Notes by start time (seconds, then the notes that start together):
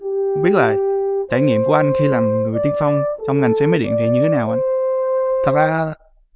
0.00 G4
1.29 C5
2.53 D5
3.18 A4
3.83 D5
4.45 C5